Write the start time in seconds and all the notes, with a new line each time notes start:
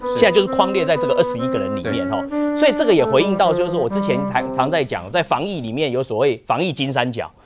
0.00 B3
0.45 C4
0.93 B3
1.37 C4
1.82 C#4
2.29 D4
2.97 A3
3.18 G3
3.42 F3
3.88 G3
4.34 C3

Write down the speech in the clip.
现在就是框列在这个二十一个人里面哈，所以这个也回应到，就是说我之前常常在讲，在防疫里面有所谓防疫金三角。